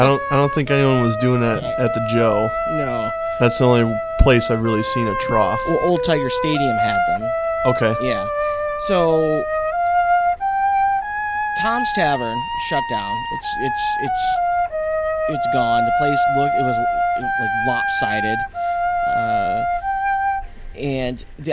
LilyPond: \new Staff \with { instrumentName = "flute" } { \time 4/4 \tempo 4 = 94 cis''4 dis''4. e''4.~ | e''2.~ e''16 c''8.~ | c''4~ c''16 b'4 f''4 e''8.~ | e''16 d''2 dis''4 f''8.~ |
f''16 g''4 gis''4.~ gis''16 ais''4~ | ais''4 gis''4 fis''8 f''8 dis''4 | f''2. g''4~ | g''4 f''2 g''4 | }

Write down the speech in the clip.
I don't. I don't think anyone was doing that Right. at the Joe. no. That's the only place I've really seen a trough. Well, Old Tiger Stadium had them. Okay. Yeah. So Tom's Tavern shut down. It's it's it's it's gone. The place looked it was like lopsided. Uh, and the